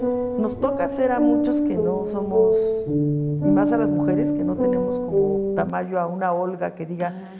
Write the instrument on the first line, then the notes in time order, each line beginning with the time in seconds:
tuba
0.00 B3
0.61 C#4
1.16 D4
1.75 G#3
2.31 A3
2.86 D3
3.41 D4
4.57 B3
5.10 G3